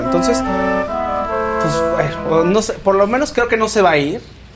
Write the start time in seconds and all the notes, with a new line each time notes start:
0.00 C4 E4 E5
0.43 F#3 A4 D5
0.86 G#3 B3 E4 E5
1.06 D5
1.26 A3 C5
1.69 E3 B4
2.11 G#3
2.33 D4